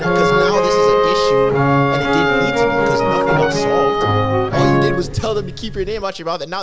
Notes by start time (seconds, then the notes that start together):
0.00 F3 G#4 C#5 F5
0.28 F#3
0.51 G#3 C5 D#5
1.52 C#3 C#5 F5
2.01 C#4 G#4
2.27 C4
2.52 A#3 A#4
2.78 G#3
2.98 F#3 D#5
3.26 D#3 F5
3.41 F#5
3.50 G#3 G#4 D#5
4.03 G#2 C4
4.27 F#4
4.50 C#3 G#3 F4 C#5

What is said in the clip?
And because now this is an issue and it didn't need to be because nothing got solved. All you did was tell them to keep your name out your mouth, and now